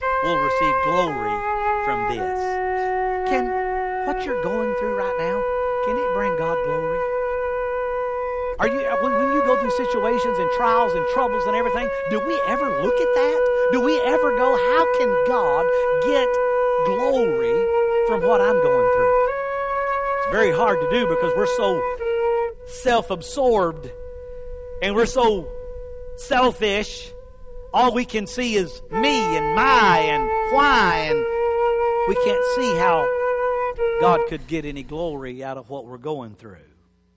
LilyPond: \new Staff \with { instrumentName = "flute" } { \time 4/4 \tempo 4 = 56 c''4 gis'4 fis'2 | b'1 | cis''4 b'2 cis''4 | b'1 |
ais'4 b'4 cis''4 b'4~ | b'8 ais'8 b'2.~ | b'2. a'4~ | a'4 ais'4 b'4. ais'8 | }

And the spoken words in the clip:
will receive glory from this. Can what you're going through right now, can it bring God glory? Are you, when, you go through situations and trials and troubles and everything, do we ever look at that? Do we ever go, how can God get glory from what I'm going through? It's very hard to do because we're so self-absorbed and we're so selfish. All we can see is me and my and why and we can't see how God could get any glory out of what we're going through.